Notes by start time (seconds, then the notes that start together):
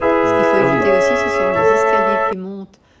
0.00 E4 G#4 B4 E5
0.78 C#4 C#5
1.55 A3 A4